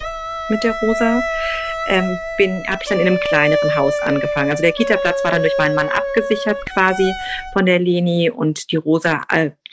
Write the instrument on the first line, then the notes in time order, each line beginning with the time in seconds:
violin
0.00 E5
2.86 D5
4.76 C#5
6.66 F#5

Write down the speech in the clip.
mit der Rosa, ähm, bin, habe ich dann in einem kleineren Haus angefangen. Also der Kita-Platz war dann durch meinen Mann abgesichert quasi von der Leni und die Rosa äh,